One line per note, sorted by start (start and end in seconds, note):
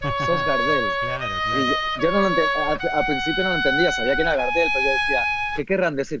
0.01 1.19 C#5
1.19 1.98 D#5
1.98 2.78 C#5
2.79 4.38 F#5
4.38 5.58 G#5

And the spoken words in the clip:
Sos Gardel. claro, claro. yo, no lo al, principio no lo entendía, sabía quién era Gardel, pero yo decía, ¿qué querrán decir